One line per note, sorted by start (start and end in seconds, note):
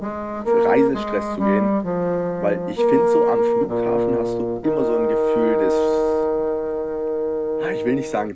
0.00 0.44 G#3
0.44 0.90 A#3
0.94 1.38 G#3
1.38 1.83 G3
1.83 2.75 F3
2.76 3.67 A#3
3.67 4.59 A#2
4.62 8.28 D#3